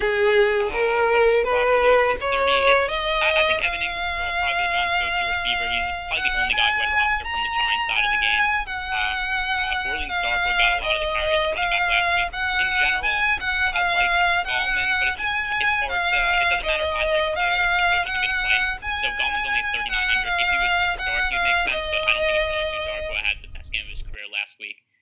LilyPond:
\new Staff \with { instrumentName = "violin" } { \time 4/4 \tempo 4 = 83 gis'4 ais'4 b'4 cis''4 | dis''4 f''2.~ | f''8 fis''8 gis''4 ais''4 gis''4 | fis''2 f''4 dis''4 |
f''4 fis''4 gis''8 fis''8 f''4 | fis''4 gis''4 f''4 dis''4 | f''4 fis''4 gis''4. fis''8 | f''4 fis''8 f''8 dis''2 | }